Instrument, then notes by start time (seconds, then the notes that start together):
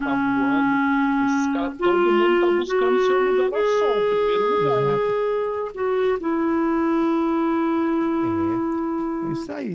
clarinet
0.00 C#4
1.79 F4
2.66 F#4
3.51 G#4
5.74 F#4
6.20 E4